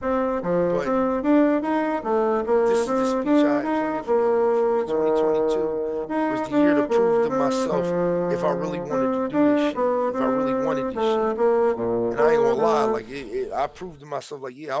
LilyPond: \new Staff \with { instrumentName = "bassoon" } { \time 4/4 \tempo 4 = 148 c'4 f4 c'4 d'4 | dis'4 a4 ais4 c'4 | d'4 dis'4 ais2 | dis2. dis'4 |
d'4 ais4 c'4 f4~ | f2 c'4 d'4 | b4 c'2 a4 | ais4 ais,4 ais4 a4 | }